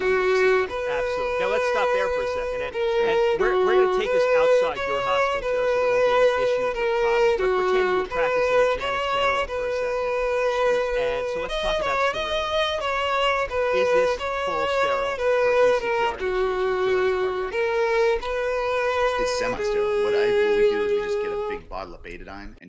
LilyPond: \new Staff \with { instrumentName = "violin" } { \time 4/4 \tempo 4 = 89 fis'4 b'2. | ais'4 fis'4 b'4 cis''4 | b'2 ais'4 fis'4 | b'4 cis''4 b'2~ |
b'4 dis''8 cis''8 dis''4 cis''4 | b'4 cis''4. b'4 ais'8 | fis'2 ais'4 b'4~ | b'4 gis'2. | }